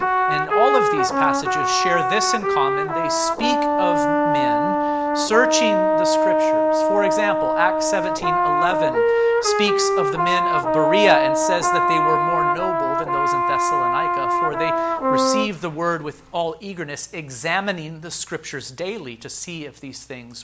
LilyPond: \new Staff \with { instrumentName = "trombone" } { \time 4/4 \tempo 4 = 124 fis'4 gis'4 fis'16 cis'8. fis'4~ | fis'4 g'4 e'4 d'4~ | d'2. dis'4~ | dis'1~ |
dis'4 f'4 dis'8 ais'4 gis'8 | g'4 f'4 dis'2 | f'2 e'4 f'4~ | f'2 e'4 c'4 | }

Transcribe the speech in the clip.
And all of these passages share this in common. They speak of men searching the scriptures. For example, Acts 17:11 speaks of the men of Berea and says that they were more noble than those in Thessalonica, for they received the word with all eagerness, examining the scriptures daily to see if these things